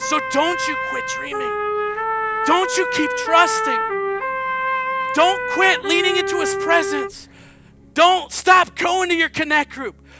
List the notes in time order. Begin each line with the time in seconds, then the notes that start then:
0.00 C5
1.31 G#4
1.95 A4
2.61 B4
3.25 A4
3.89 G4
4.20 C5
5.16 B4
5.83 G4